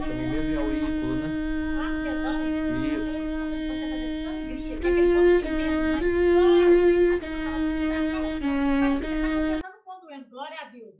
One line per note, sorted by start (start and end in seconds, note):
0.00 4.80 D#4
4.82 5.42 F4
5.43 6.01 D#4
6.01 7.21 F4
7.21 8.41 D#4
8.41 9.01 C#4
9.02 9.61 D#4